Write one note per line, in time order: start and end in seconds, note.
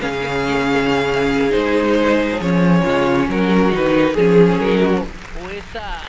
0.00 1.54 C#3
0.00 1.50 C#4
0.00 2.82 G#4
0.00 1.51 F5
1.50 2.40 G#3
1.50 2.37 D#4
1.50 2.39 C5
2.40 2.83 F3
2.40 3.72 C#4
2.40 3.28 C#5
2.82 3.28 C#3
2.82 3.26 F4
3.28 3.71 F#3
3.28 4.13 F#4
3.28 3.74 A#4
3.72 4.15 D#3
3.72 4.16 D#4
3.72 4.16 B4
4.13 4.58 F3
4.13 5.05 C#4
4.13 4.78 G#4
4.13 4.59 G#4
4.58 5.02 F#3
4.58 5.03 A#4
4.81 5.03 F#4